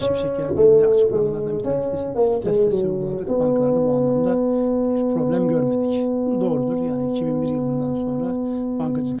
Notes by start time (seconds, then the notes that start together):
0.00 C#4
0.56 A3
1.11 G#3
1.63 C#4
2.15 A#3
2.44 G#3
2.70 F#3
3.27 B3